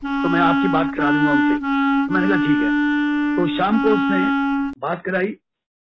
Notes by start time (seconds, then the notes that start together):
0.02 C#4
0.95 D4
1.59 C#4
2.07 D4
3.68 C#4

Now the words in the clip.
तो मैं आपकी बात करा दूँगा उनसे। तो मैंने कहा, ठीक है। तो शाम को उसने बात कराई